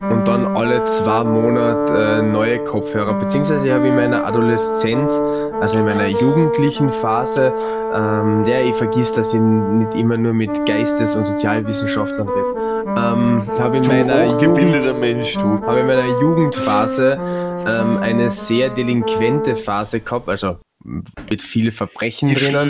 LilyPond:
\new Staff \with { instrumentName = "bassoon" } { \time 4/4 \tempo 4 = 98 g4 a4 d2~ | d4 g4 d'4 a4 | d4 a4 ais4 a4~ | a1~ |
a4 d'2 cis'4 | b8 a8 g4 a4 d4~ | d4 g8 a8 b4 c'4 | f4 g4 gis4 a4 | }